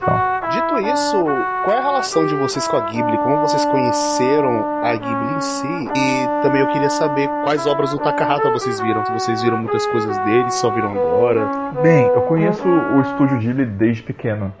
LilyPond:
\new Staff \with { instrumentName = "trombone" } { \time 4/4 \tempo 4 = 143 fis'4 e'4 d'4 fis'4~ | fis'4 g'4 e'4 d'4~ | d'1 | cis'2 d'2~ |
d'2 e'4 d'4 | a'8 g'8 fis'2 gis'4 | fis'2 b4 cis'4 | b4. gis8 cis'2 | }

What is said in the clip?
Então, Dito isso, qual é a relação de vocês com a Ghibli? Como vocês conheceram a Ghibli em si? E também eu queria saber quais obras do Takahata vocês viram. Se vocês viram muitas coisas dele, só viram agora. Bem, eu conheço o estúdio Ghibli desde pequeno.